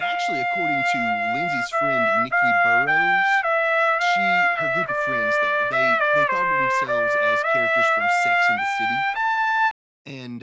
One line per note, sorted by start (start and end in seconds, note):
0.00 1.70 F5
1.71 2.28 E5
2.30 2.86 F5
2.86 3.43 G5
3.43 3.99 E5
3.99 4.56 F5
4.57 4.85 E5
4.87 5.71 D5
5.71 6.00 E5
6.00 6.28 D5
6.28 6.85 C5
6.87 7.43 D5
7.43 8.00 E5
8.00 8.57 F5
8.57 9.14 G5
9.15 9.71 A5